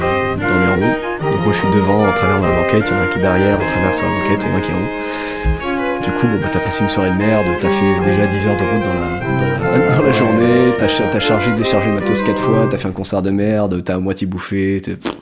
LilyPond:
<<
  \new Staff \with { instrumentName = "trumpet" } { \time 4/4 \tempo 4 = 150 dis''4 f''4 g''8 gis''8 ais''4~ | ais''4 f''4 dis''4 f''4 | g''4 gis''4 ais''4 gis''4~ | gis''1 |
g''2 gis''4 ais''4 | gis''2 g''8 f''8 g''4 | f''4 c''4 d''4 g''4 | f''4 dis''4 d''8 c''4. | }
  \new Staff \with { instrumentName = "viola" } { \time 4/4 c''4 ais'2 dis''4~ | dis''4 d''4 c''4 ais'4~ | ais'4 c''4 cis''4 c''4~ | c''2 cis''8 b'8 ais'4~ |
ais'2 c''4 cis''4 | c''2.~ c''8 ais'8 | a'4 c''4 ais'2 | a'8 b'8 c''4 b'4 g'4 | }
  \new Staff \with { instrumentName = "saxophone" } { \time 4/4 g'4 f'4 dis'8 f'8 g'8 gis'8 | ais'4. gis'8 g'4 f'4 | dis'1~ | dis'2 f'2 |
dis'2~ dis'8 f'8 g'4~ | g'4 f'2 e'4 | c'4 f'2 dis'4 | f'4 g'4 f'8 dis'4. | }
  \new Staff \with { instrumentName = "double bass" } { \time 4/4 c'4 d'4 dis'4 dis8 f8 | g8 gis8 ais4 c'4 d'4 | dis'8 d'8 c'8 ais8 gis8 g8 gis4~ | gis2 cis'4 d'4 |
dis'2 gis4 g4 | f8 g8 gis8 ais8 c'4 c4 | f4 a4 ais4 dis'4 | d'4 c'4 g4 c4 | }
>>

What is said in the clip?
de dormir en haut. Donc moi, je suis devant, en travers dans la banquette. Il y en a un qui est derrière, en travers sur la banquette, et un qui est en haut. Du coup, bon bah t'as passé une soirée de merde, t'as fait déjà 10 heures de route dans la dans la dans la Ah ouais, journée, t'as chargé déchargé le matos quatre fois, t'as fait un concert de merde, t'as à moitié bouffé, t'es- pff,